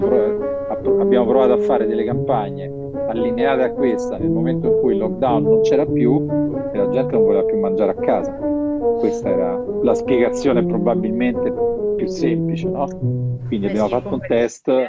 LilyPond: \new Staff \with { instrumentName = "tuba" } { \time 4/4 \tempo 4 = 143 gis4 cis'4 g4 gis4~ | gis4 cis2 cis'8 b8 | ais4 b4 e4 a8 g8 | fis8 d8 a4 d4 d'8 cis'8 |
b4 a2 b8 cis'8 | d'4 ais4 b4 gis8 ais8 | b4 f4 fis4 b8 ais8 | gis8 fis8 e4 fis4 b,4 | }